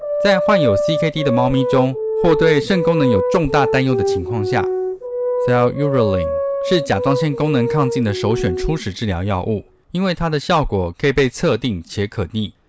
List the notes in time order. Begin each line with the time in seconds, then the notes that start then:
0.00 D5
1.15 C#5
1.50 B4
1.91 A4
2.66 B4
3.46 A4
3.84 G4
4.20 F#4
5.00 B4
5.73 C#5
6.90 B4
7.30 A#4
8.06 F#4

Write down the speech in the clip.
在患有 CKD 的猫咪中，或对肾功能有重大担忧的情况下 c e l l u r a l i n e 是甲状腺功能亢进的首选初始治疗药物，因为它的效果可以被测定且可逆。